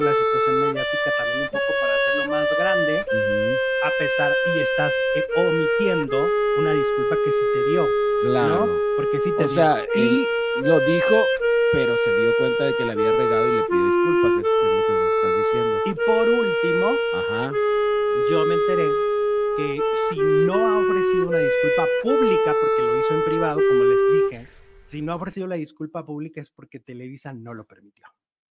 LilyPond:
\new Staff \with { instrumentName = "clarinet" } { \time 4/4 \tempo 4 = 79 a'4 d''4 cis''4 d''4 | c''2. ais'4 | gis'1~ | gis'4 ais'4 c''4 ais'4~ |
ais'4 a'4 f'4 a'4~ | a'4 ais'2 gis'4~ | gis'2 a'8 g'8 fis'4 | b'4 a'2 g'4 | }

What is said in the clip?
la situación mediática también un poco para hacerlo más grande, a pesar y estás eh, omitiendo una disculpa que sí te dio, Claro. ¿no? Porque sí te O dio. sea, y Lo dijo, pero se dio cuenta de que le había regado y le pidió disculpas, es, es lo que nos estás diciendo. y por último, Ajá. yo me enteré que si no ha ofrecido una disculpa pública, porque lo hizo en privado, como les dije, si no ha ofrecido la disculpa pública es porque Televisa no lo permitió